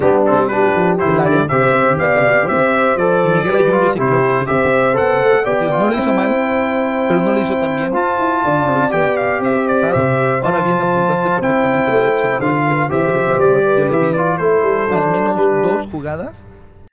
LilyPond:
<<
  \new Staff \with { instrumentName = "trumpet" } { \time 4/4 \tempo 4 = 121 g'8 a'8 b'4 c''8 d''8 e''4 | f''4 e''4 d''2 | c''4 e''4 fis''4 g''4~ | g''1 |
a''2 g''8 f''8 e''8 d''8 | e''4 a''2 g''4~ | g''4 f''4 e''4 d''4 | e''8 d''8 c''2 b'4 | }
  \new Staff \with { instrumentName = "horn" } { \time 4/4 d'4 g'2 c''4 | d''4 c''2 b'4 | g'4 c''2 d''4 | c''1~ |
c''4 d''2 c''4~ | c''1~ | c''4. b'8 c''4. b'8~ | b'4 a'2 g'4 | }
  \new Staff \with { instrumentName = "trombone" } { \time 4/4 b8 c'8 d'4 e'4 g'4~ | g'2 a'4 g'8 f'8 | e'4 g'4 a'4 g'8 f'8 | e'1 |
f'2 g'2~ | g'4 f'2 e'4~ | e'4 f'4 g'2~ | g'8 f'8 e'4 d'2 | }
  \new Staff \with { instrumentName = "tuba" } { \time 4/4 g4. f8 e8 d8 c8 c'8 | b4 c'4 f4 g4 | c4 c'4 b8 a8 b4 | c'1 |
f'8 e'8 d'8 c'8 b4 c'4 | c4 f2 c'4 | a4 d4 e8 f8 g4 | e4 a8 g8 fis4 g4 | }
>>